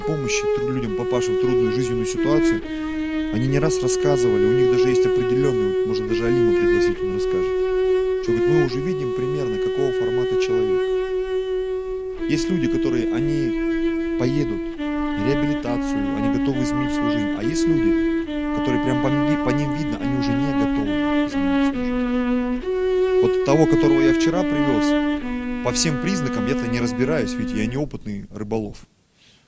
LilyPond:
\new Staff \with { instrumentName = "viola" } { \time 4/4 \tempo 4 = 69 gis'4 fis'4. e'8 dis'4 | fis'2. f'4 | fis'4. f'8 fis'2~ | fis'2 e'2~ |
e'4 d'4 cis'4 d'4 | e'4 d'2 cis'4 | d'8 cis'8 b4 fis'4 e'4 | d'4 b2. | }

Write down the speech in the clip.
помощи людям, попавшим в трудную жизненную ситуацию, они не раз рассказывали, у них даже есть определенный, вот может даже Алима пригласить, он расскажет, что говорит, мы уже видим примерно, какого формата человек. Есть люди, которые, они поедут на реабилитацию, они готовы изменить свою жизнь. А есть люди, которые прям по, по ним видно, они уже не готовы изменить свою жизнь. Вот того, которого я вчера привез, по всем признакам я-то не разбираюсь, ведь я неопытный рыболов.